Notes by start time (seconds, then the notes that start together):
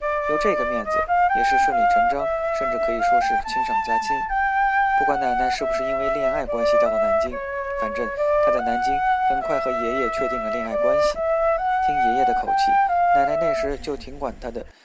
0.00 D5
0.84 D#5
1.07 F5
1.28 G5
1.71 F5
2.17 E5
2.99 F5
3.20 G5
3.43 A5
4.29 G5
5.13 F#5
5.58 E5
6.47 D5
6.85 E5
7.31 C#5
8.17 D5
8.58 F#5
9.40 E5
10.70 D5
11.14 E5
11.57 F#5
12.45 G5
12.88 F5
13.28 E5